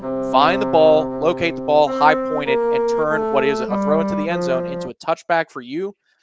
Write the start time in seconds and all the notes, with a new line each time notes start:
0.00 C3
1.85 C4
2.45 A#3
3.08 A3
3.67 G3
4.27 F3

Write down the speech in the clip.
find the ball, locate the ball, high point it, and turn what is a throw into the end zone into a touchback for you,